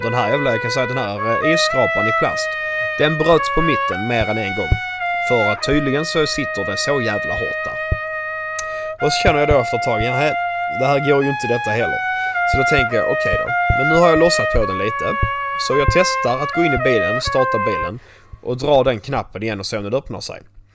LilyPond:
\new Staff \with { instrumentName = "trumpet" } { \time 4/4 \tempo 4 = 107 b'2 cis''8 dis''8 e''4 | dis''2 cis''4 fis''4~ | fis''4 f''4 dis''2~ | dis''1 |
f''1 | gis''4 fis''4 f''4 dis''4 | f''4 dis''4 cis''2 | c''4 cis''8 f''8 dis''8. cis''16 c''4 | }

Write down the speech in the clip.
Den här jävla, jag kan säga att den här eh, isskrapan i plast, den bröts på mitten mer än en gång. För att tydligen så sitter det så jävla hårt där. Och så känner jag då efter ett tag, ja, det här går ju inte detta heller. Så då tänker jag, okej okay då. Men nu har jag lossat på den lite. Så jag testar att gå in i bilen, starta bilen och dra den knappen igen och se om den öppnar sig.